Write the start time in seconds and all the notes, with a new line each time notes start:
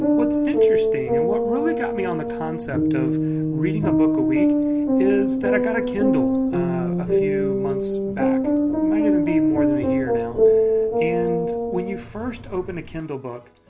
0.00 D4
0.54 A3
1.07 A#3
2.72 D#3
3.82 D#4
4.35 D4
4.87 C4
5.42 B3
5.99 C4
6.52 F3
7.07 G3
8.18 C4
8.44 D4
8.72 D#4
8.99 D4
9.26 D#4
9.55 D4
9.82 C4
10.06 A#3
10.37 A3
10.91 A#3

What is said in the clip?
what's interesting and what really got me on the concept of reading a book a week is that I got a Kindle uh, a few months back. Might even be more than a year now. And when you first open a Kindle book,